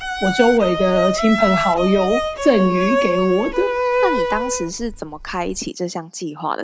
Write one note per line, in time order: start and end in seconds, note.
0.00 0.59 F#5
0.60 1.17 D#5
1.17 1.75 E5
1.76 2.35 D#5
2.37 3.52 C#5
3.52 4.70 B4